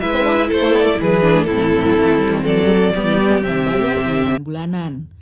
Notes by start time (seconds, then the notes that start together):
0.00 G#3 E4 B4 E5
0.48 A3 A4 C5
0.76 D5
1.00 E3 G#4 B4
1.21 D4
1.43 A2 C4 E4 A4
1.97 A3
2.17 G3
2.43 F#3 A4 D5
2.94 G3 B3 G4
3.41 C3 C4 E5